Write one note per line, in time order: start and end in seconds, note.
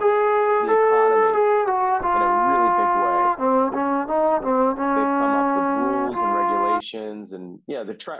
0.00 0.67 G#4
0.67 1.33 A4
1.33 1.66 G#4
1.66 2.01 F#4
2.02 3.38 F4
3.38 3.72 C4
3.73 4.07 C#4
4.07 4.41 D#4
4.41 4.75 C4
4.75 6.11 C#4
6.12 6.80 F4